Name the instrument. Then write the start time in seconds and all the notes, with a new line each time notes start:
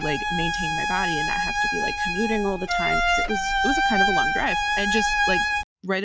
violin
0.00 G#5
2.67 F5
3.29 G5
4.46 G#5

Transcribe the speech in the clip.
like maintain my body and not have to be like commuting all the time because it was it was a kind of a long drive. And just like right